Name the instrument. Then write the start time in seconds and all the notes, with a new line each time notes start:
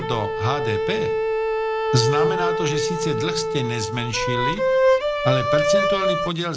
violin
0.00 A4
4.13 B4
4.57 C5
5.00 D5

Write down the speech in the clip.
do HDP, Znamená to, že síce dlh ste nezmenšili, ale percentuálny podiel